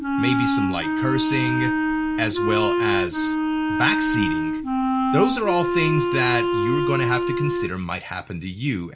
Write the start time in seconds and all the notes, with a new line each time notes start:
0.00 C#4
0.79 D#4
2.33 F4
3.10 D#4
4.63 C4
5.43 F4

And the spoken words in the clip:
maybe some light cursing, as well as backseating, those are all things that you're going to have to consider might happen to you